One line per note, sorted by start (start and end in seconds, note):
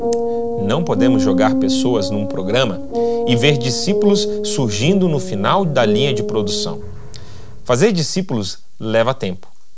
0.00 0.95 A#3
0.95 1.92 C4
1.92 2.89 C#4
2.92 3.86 A#3
3.86 4.83 G#3
4.85 5.79 F#3
5.79 6.76 G#3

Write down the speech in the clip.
Não podemos jogar pessoas num programa e ver discípulos surgindo no final da linha de produção. Fazer discípulos leva tempo,